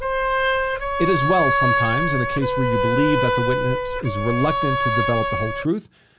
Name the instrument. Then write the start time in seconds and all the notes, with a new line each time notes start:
oboe
0.00 C5
0.79 C#5
2.40 B4
4.04 C#5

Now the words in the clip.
It is well sometimes in a case where you believe that the witness is reluctant to develop the whole truth,